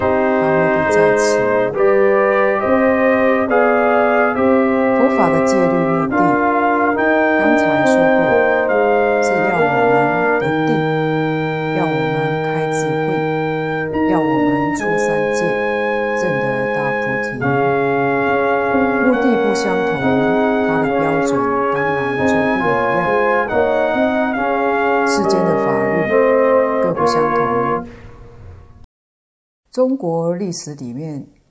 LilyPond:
<<
  \new Staff \with { instrumentName = "trumpet" } { \time 4/4 \tempo 4 = 69 c''2 d''4 dis''4 | f''4 e''2 f''4 | g''2 f''2 | g''1 |
ais''4 gis''2. | f''2 fis''2 | f''8 cis''8 gis''2 fis''4 | f''4 dis''2 cis''4 | }
  \new Staff \with { instrumentName = "horn" } { \time 4/4 g'4 c''4 b'4 c''4 | d''4 c''2 ais'4~ | ais'4 c''2 ais'4~ | ais'1~ |
ais'4 c''2. | gis'2 ais'4 gis'4~ | gis'2 cis''8 c''8 cis''8 dis''8 | gis'4 ais'4 c''4 ais'4 | }
  \new Staff \with { instrumentName = "trombone" } { \time 4/4 dis'2 g'2 | gis'4 g'2 f'4 | dis'2. d'4 | dis'1~ |
dis'1 | cis'2. dis'4 | cis'4. dis'8 f'4 dis'4 | cis'2 c'4 f'4 | }
  \new Staff \with { instrumentName = "tuba" } { \time 4/4 c'4 gis4 g4 c'4 | b4 c'2 d'4 | dis'8 d'8 c'8 ais8 gis4 ais4 | dis1 |
dis'8 d'8 gis2. | cis4 cis'8 c'8 ais4 c'4 | cis'4. c'8 ais8 gis8 ais8 c'8 | cis'4 g4 a4 ais4 | }
>>